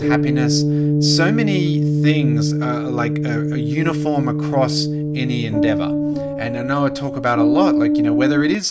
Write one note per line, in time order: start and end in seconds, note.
0.00 5.51 D3
5.52 6.12 D4
6.12 7.33 C#4
7.33 8.55 D4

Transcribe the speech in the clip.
happiness, so many things are like a, a uniform across any endeavor. And I know I talk about a lot, like, you know, whether it is